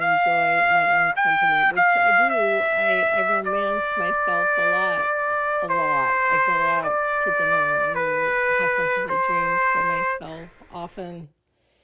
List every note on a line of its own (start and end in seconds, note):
0.00 1.13 F5
1.16 1.72 G5
1.76 2.30 F5
2.30 3.43 E5
3.44 5.69 D5
5.69 6.82 C5
6.83 7.95 D5
7.95 9.08 B4
9.09 10.22 C5